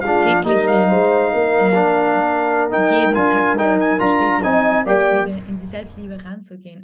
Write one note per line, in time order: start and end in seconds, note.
0.00 0.24 G#3
0.00 0.43 D4
0.00 0.45 F4
0.00 0.43 F5
0.24 0.45 F3
0.43 0.88 G3
0.43 1.72 D#4
0.43 0.88 A#4
0.43 0.67 D#5
0.67 2.70 F5
0.88 1.33 G#3
0.88 1.31 C5
1.32 2.71 A#3
1.32 4.43 A#4
1.74 2.70 D4
2.70 3.13 D#4
2.70 3.14 D#4
2.70 3.14 G5
3.14 3.55 D4
3.14 3.57 F4
3.14 3.57 G#5
3.55 3.98 D#4
3.55 3.79 G5
3.79 3.99 G#5
3.98 4.43 D4
3.98 4.41 F4
3.98 4.42 A#5
4.42 4.86 C4
4.42 4.86 D#4
4.42 4.85 D#5
4.42 4.85 G#5
4.85 5.28 A#3
4.85 5.28 G4
4.85 5.28 D5
4.85 5.30 G5